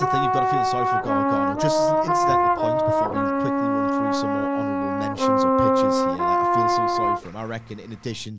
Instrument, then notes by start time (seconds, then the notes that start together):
trombone
0.00 F#4
1.04 C#4
1.56 D#4
2.06 F4
2.57 D#4
3.12 C#4
5.17 C4
6.18 F4